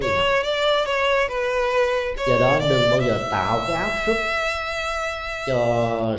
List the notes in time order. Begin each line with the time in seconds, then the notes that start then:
0.01 C#5
0.43 D5
0.85 C#5
1.28 B4
2.17 C#5
2.59 D5
2.99 E5